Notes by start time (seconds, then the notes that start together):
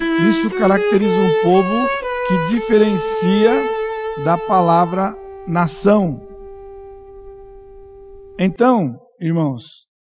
0.00 E4
0.51 F#4
0.74 G#4
1.00 A4
1.53 C#5
2.02 B4
2.55 A4
5.03 G4